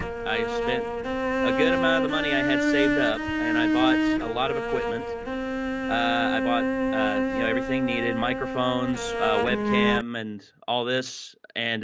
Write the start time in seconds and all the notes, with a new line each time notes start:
0.00 A#3
1.04 C4
2.09 D4
3.14 D#4
4.20 A#3
5.26 C4
8.94 A#3
9.48 G#3